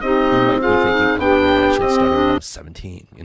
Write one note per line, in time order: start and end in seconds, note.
0.00 1.18 C4
0.00 0.60 D#4
0.00 0.60 G4
0.00 0.60 D#5
0.60 0.89 F4
0.60 1.20 G#4
0.60 1.19 F5
0.89 1.18 D#4
1.18 1.78 B3
1.18 1.78 D4
1.18 2.38 G4
1.18 1.79 G5
1.80 2.38 C4
1.80 2.11 C4
1.80 2.38 D#5
2.12 2.38 D4